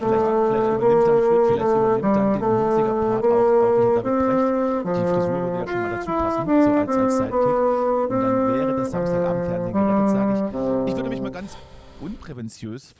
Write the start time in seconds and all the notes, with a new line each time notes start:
0.00 A3
0.80 A#3
1.57 A3
2.02 G3
2.39 A3
3.20 A#3
4.02 C4
4.84 F3
5.65 F4
6.06 E4
6.46 D4
6.86 C4
7.30 B3
8.09 C4
8.92 F3
9.72 G3
10.50 C3